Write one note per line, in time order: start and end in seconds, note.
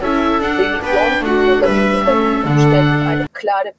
0.00 0.39 C#4
0.00 0.43 E4
0.00 0.82 A4
0.00 0.41 E5
0.39 0.80 D4
0.39 2.04 D4
0.39 0.82 F#5
0.81 1.21 B3
0.81 1.23 B4
0.81 1.24 G5
1.21 1.62 A3
1.21 1.62 F#4
1.21 1.64 F#5
1.62 2.05 G3
1.62 2.03 B4
1.62 2.45 E5
2.04 2.44 A3
2.04 2.45 C#4
2.04 3.26 A4
2.44 3.25 D3
2.44 3.27 D4
2.44 3.26 F#5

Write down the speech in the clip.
und Religion und natürlich unter diesen Umständen eine klare